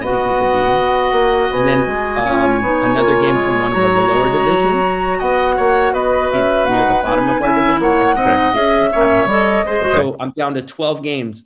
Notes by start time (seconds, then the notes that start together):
0.00 B3 F#4 D#5 F#5
1.11 A#3
1.50 B3 G#5
1.86 G#3
2.23 C#4 F4 C#5
2.61 B3 D#4
2.95 A#3 F4
3.33 G#3
3.70 F#3 F#4 A#5
4.08 G#3
4.48 F#3
5.18 B3 D#5 F#5
5.56 A#3 C#5
5.92 B3 B4 D#5
6.31 C#4 E5
6.65 D#4 F#5
7.03 B3 D#4 G#5
7.40 C#4 E4 E5
7.79 A#3 C#5 F#5
8.15 C4 D#4 D#5
8.52 C#4 G#4 E5
8.90 A#3 C#4 C#5
9.25 G3 A4 D#5
9.65 G#3 G#4 C5
9.81 F#4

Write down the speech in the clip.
I think we could beat them. And then um, another game from one of our, the lower divisions, like he's near the bottom of our division. I think okay. we could beat him at home. Okay. So I'm down to 12 games.